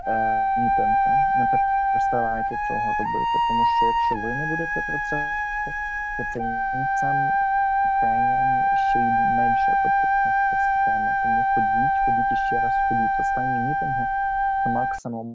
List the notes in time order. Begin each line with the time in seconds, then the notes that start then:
0.00 G5
2.49 G#5
3.04 A#5
4.14 G#5
6.37 G5